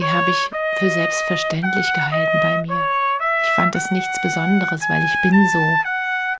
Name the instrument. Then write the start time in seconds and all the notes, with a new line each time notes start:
trumpet
0.00 C#5
0.52 D#5
1.62 F#5
2.10 D#5
2.68 C#5
3.19 E5
3.73 F#5
4.80 G#5
5.31 A5
5.84 F#5